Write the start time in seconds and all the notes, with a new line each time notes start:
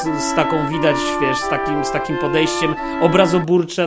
0.00 C#4 E4 E5 A5
0.69 D4 F4 D5 A#5
1.05 A5
1.39 E4 G4 G5
1.73 C5
2.07 F4 A5
2.43 D5
2.75 C#4 E4 E5